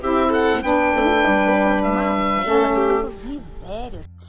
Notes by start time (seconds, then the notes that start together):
0.00 C4 E4 G4 E5
0.29 A4 F#5
0.61 B3 D4 B4 G5
0.92 A3
1.26 G3
1.82 E5
2.44 A3 C#4 A4
2.75 G4